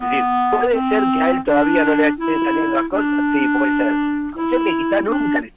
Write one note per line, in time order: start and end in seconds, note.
0.00 0.71 B3
0.71 1.44 C4
1.45 2.17 D4
2.17 2.89 E4
2.90 4.34 D4
4.34 5.06 E4
5.06 5.42 D4